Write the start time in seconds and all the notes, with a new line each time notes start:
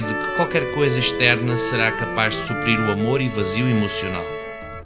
0.00 D4 F#4 A4 D5
0.24 C#4
0.49 B3 B4
0.75 A3
0.99 G#3 E4
1.44 A3 A4 C#5
1.72 G3
1.98 F3 F4 D5
2.22 E3 G4 C#5 E5
2.46 D3 A4 D5 F5
2.96 A3 C#5 E5